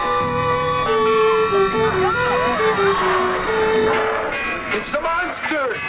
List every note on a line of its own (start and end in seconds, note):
0.00 0.85 B4
0.85 1.50 A4
1.50 1.71 G4
1.72 1.93 A4
1.93 2.13 F#4
2.13 2.57 B4
2.57 2.76 A4
2.76 2.97 G4
3.00 3.43 F#4
3.45 4.31 A4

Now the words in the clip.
It's the monster!